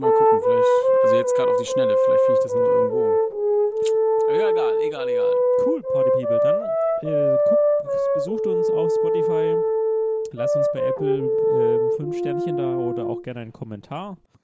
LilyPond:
\new Staff \with { instrumentName = "horn" } { \time 4/4 \tempo 4 = 145 a'4 b'4 c''4 b'4 | c''2 b'4 a'4 | gis'4 a'2. | b'2 c''4 d''4 |
e''4 d''2 cis''4 | a'1~ | a'4 d''4 c''8 g'8 a'4~ | a'4 f'2. | }